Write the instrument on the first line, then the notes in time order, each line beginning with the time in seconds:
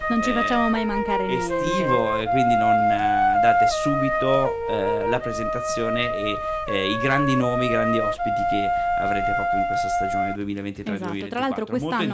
flute
0.00 D#5
0.74 A#4
1.48 C5
2.24 F5
2.97 F#5
3.34 F5
3.70 D#5
4.44 A#4
5.19 D#5
6.66 C#5
7.40 D#5
8.17 F5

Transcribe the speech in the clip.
non ci eh, facciamo mai mancare niente. estivo e quindi non eh, date subito eh, la presentazione e eh, i grandi nomi, i grandi ospiti che avrete proprio in questa stagione 2023-2024 Esatto, tra l'altro molto quest'anno,